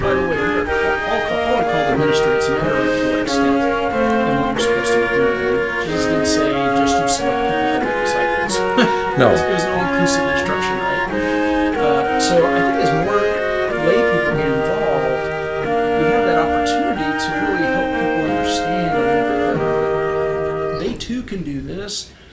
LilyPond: <<
  \new Staff \with { instrumentName = "flute" } { \time 4/4 \tempo 4 = 92 gis''4 g''4 f''4 dis''4~ | dis''4 f''2 cis''4~ | cis''4 dis''4 f''4 fis''4 | gis''4 ais''4 gis''2 |
ais''4 gis''4 fis''4 f''4 | dis''4 d''4 dis''2 | f''2 g''2 | f''2 dis''2 | }
  \new Staff \with { instrumentName = "clarinet" } { \time 4/4 g'8 gis'8 ais'8 dis''4 d''8 ais'4 | c''4 gis'8 ais'8 c''4 ais'4~ | ais'4 gis'2 cis''4 | b'4 ais'4 dis''4 cis''4~ |
cis''4 c''4 ais'4 gis'8 ais'8 | c''4 ais'2.~ | ais'2. c''4~ | c''4 ais'8 gis'8 g'2 | }
  \new Staff \with { instrumentName = "cello" } { \time 4/4 dis'8 f'8 g'8 gis'8 ais'8 gis'8 g'4 | dis'4 cis'4 c'4 f'4 | fis'8 f'8 dis'4 cis'4. dis'8 | f'4 fis'2 f'4 |
fis'8 f'8 dis'4 cis'8 dis'8 f'8 g'8 | gis'8 fis'8 f'4 g'2 | d'2 dis'2~ | dis'4 d'4 ais2 | }
  \new Staff \with { instrumentName = "double bass" } { \time 4/4 c'8 d'8 dis'4 ais4 dis4 | gis4 cis'4 a4 ais4~ | ais4 c'4 cis'4 ais4 | gis4 fis4 b4 cis'4 |
fis4 gis4 ais8 c'8 cis'4 | gis4 ais4 dis2 | ais2 dis'8 d'8 c'8 ais8 | gis4 ais4 dis2 | }
>>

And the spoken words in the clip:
by the way, we are call, all, call, all are called to ministry. It's a matter of to what extent and what you're supposed to be doing. I mean, Jesus didn't say just you select people, go make disciples. No. it, was, it was an all-inclusive instruction, right? Uh, so I think as more lay people get involved, we have that opportunity to really help people understand a little bit better that they too can do this.